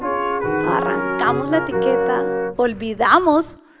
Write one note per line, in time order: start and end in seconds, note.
0.00 0.42 C#4
0.00 0.42 F4
0.00 1.03 G#4
0.00 0.40 C#5
0.40 0.64 D#3
0.40 0.64 F#4
0.40 0.82 B4
0.64 0.84 F3
0.64 1.70 C#4
0.84 1.26 F#3
0.84 1.25 A#4
1.03 1.45 F#4
1.25 1.68 C#3
1.25 1.46 G#4
1.48 1.69 F4
1.48 1.71 A#4
1.70 2.57 F#3
1.70 2.54 A#3
1.70 2.55 C#4
1.70 2.55 F#4